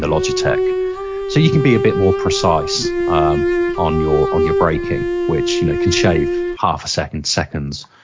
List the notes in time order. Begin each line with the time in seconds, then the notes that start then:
0.00 F#4
0.94 G4
2.81 F4
3.74 G4
4.69 F4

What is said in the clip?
the Logitech. So you can be a bit more precise um, on your on your braking, which you know can shave half a second, seconds